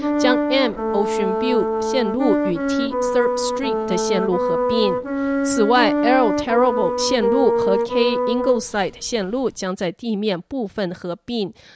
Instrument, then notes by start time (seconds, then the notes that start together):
bassoon
0.00 D4
0.76 A3
2.17 D4
2.53 C#4
2.89 B3
3.61 A3
4.29 B3
5.03 C#4
5.74 D4
6.46 B3
7.19 A#3
7.87 B3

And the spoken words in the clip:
将 M Ocean View 线路与 T Third Street 的线路合并。此外，L Terrible 线路和 K Ingleside 线路将在地面部分合并。